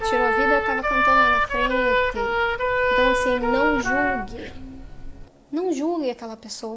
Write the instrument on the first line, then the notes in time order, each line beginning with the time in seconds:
oboe
0.00 A4
0.82 D5
1.49 C#5
1.69 B4
2.15 A#4
2.58 B4
3.41 A#4
3.83 F#4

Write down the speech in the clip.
Tirou a vida, estava cantando lá na frente. Então, assim, não julgue. Não julgue aquela pessoa.